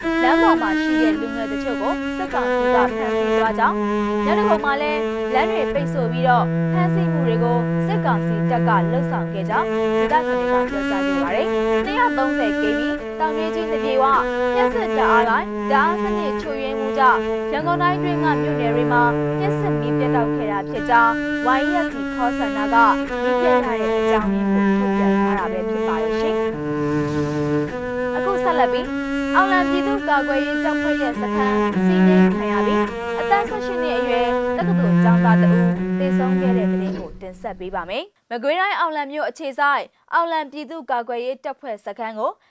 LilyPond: \new Staff \with { instrumentName = "cello" } { \time 4/4 \tempo 4 = 52 e'8 dis'8 cis'4 b8 a8 gis4 | a4 e2.~ | e16 a8 b8 cis'8 a8 d'4 a8.~ | a16 b8 a8 gis4 a4 d8.~ |
d2 d'4 cis'4 | b8 a8 g4 a4 d4 | b4 cis'4 d'4 gis8 fis8 | gis8 ais8 b4 f4 fis4 | }